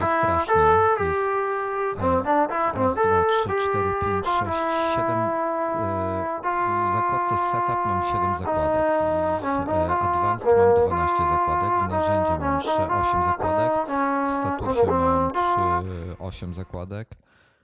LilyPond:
\new Staff \with { instrumentName = "trombone" } { \time 4/4 \tempo 4 = 121 e'4 a'4 g'2 | c'8 d'8 e'8 c'8 a'4 g'4~ | g'8 f'8 e'2.~ | e'4 f'2.~ |
f'4 dis'2 cis'8 dis'8 | f'4 ais4 f'2 | dis'4 cis'8 dis'8 f'4 dis'4 | cis'4. c'16 ais16 c'4 f'4 | }